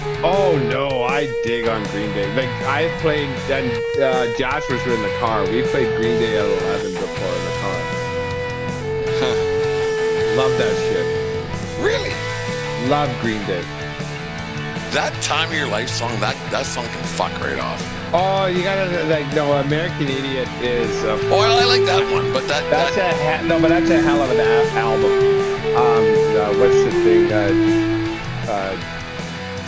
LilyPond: \new Staff \with { instrumentName = "viola" } { \time 4/4 \tempo 4 = 68 gis'4 ais'4 b'2 | ais'4 b'4 a'2 | b'2 a'2~ | a'4 b'2 a'4~ |
a'1~ | a'2.~ a'8 g'8~ | g'4. b'4 e'4 a'8 | g'4 a'4 g'8 f'8 e'4 | }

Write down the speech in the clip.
Oh no, I dig on Green Day. Like I've played, and uh, Josh was in the car. We played Green Day at eleven before in the car. Love that shit. Really? Love Green Day. That time of your life song. That that song can fuck right off. Oh, you gotta like no. American Idiot is a Oh, I, I like that one, but that That's that a ha- no, but that's a hell of an a- album. Um, uh, what's the thing? Uh, uh,